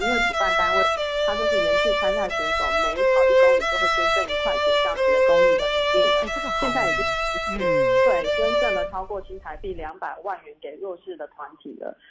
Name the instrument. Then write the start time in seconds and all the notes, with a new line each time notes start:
violin
0.00 F5
0.33 E5
0.96 D5
2.29 E5
2.96 C5
3.60 E5
4.28 D5
4.96 C5
5.58 D5
6.26 E5
7.59 C5
8.24 D5